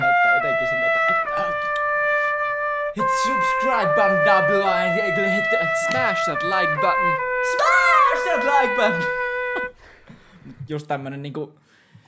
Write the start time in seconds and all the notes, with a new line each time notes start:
0.00 F5
0.40 E5
1.25 D5
2.98 C5
3.81 D5
4.65 E5
6.34 D5
6.76 C5
7.18 B4
7.64 C5
8.05 B4